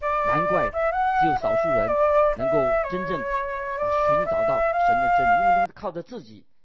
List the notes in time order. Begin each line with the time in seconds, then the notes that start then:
0.01 D5
0.73 E5
0.91 F#5
1.41 E5
1.87 D5
2.39 E5
2.83 C#5
3.78 D5
4.25 E5
4.72 F5